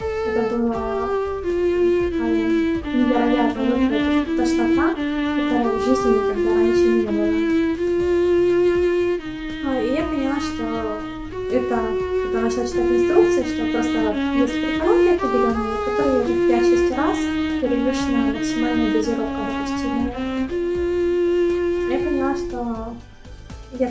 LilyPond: \new Staff \with { instrumentName = "viola" } { \time 4/4 \tempo 4 = 85 a'4 g'4 f'4 e'4 | d'4 c'8 d'8 e'4 d'4 | g'4 f'4 e'4 f'4~ | f'4 dis'2. |
fis'2 f'4 dis'4 | cis'8 dis'8 f'8 g'8 gis'4 f'4 | dis'4 cis'4 dis'4 cis'4~ | cis'8 c'8 f'2. | }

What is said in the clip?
это была такая невероятно жуткая тошнота, которой в жизни никогда раньше не было. А, и я поняла, что это когда начала читать инструкции, что просто есть препараты определенные, которые уже в 5-6 раз перевышена максимальная дозировка допустимая. Я поняла, что я